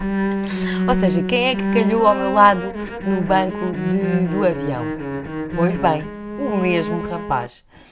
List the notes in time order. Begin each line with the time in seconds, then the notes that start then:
0.00 G3
0.50 F#3
1.53 G3
1.97 C4
2.50 A#3
2.74 G#3
2.88 A#3
3.01 G3
3.26 D#3
3.48 G#3
3.75 F#3
4.02 F3
4.25 D#3
4.51 C#3
4.75 D#3
5.00 C#3
5.25 D#3
5.52 F3
5.74 C#3
6.01 G#3